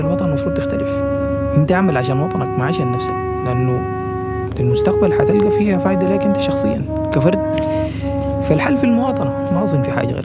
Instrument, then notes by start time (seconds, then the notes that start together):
horn
0.00 C#4
1.68 F#4
4.55 G#4
5.64 C#4
6.79 D#4
7.92 C#4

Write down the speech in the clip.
للوطن المفروض تختلف. انت اعمل عشان وطنك ما عشان نفسك لأنه للمستقبل حتلقى فيها فايدة لك انت شخصيا كفرد. فالحل في المواطنة ما أظن في حاجة غير